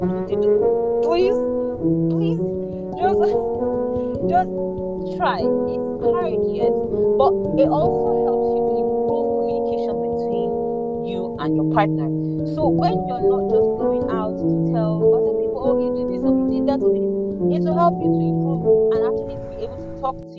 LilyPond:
\new Staff \with { instrumentName = "tuba" } { \time 4/4 \tempo 4 = 100 fis8 gis8 ais4 b4 e4 | fis4 gis8 ais8 b4 fis4~ | fis4 b4 ais8 gis8 ais8 gis8 | g8 dis8 ais2.~ |
ais2. dis4~ | dis4 e8 fis8 g8 a8 b8 fis8 | e4 a4 b4 c'4 | g4 f4 e4 a4 | }